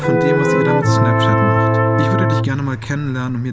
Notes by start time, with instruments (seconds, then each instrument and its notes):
0.00 tuba E3, trombone B3, horn G#4, trumpet B4
0.43 trombone C4
0.64 trombone D4
0.81 tuba A2, trombone C4, horn E4, trumpet A4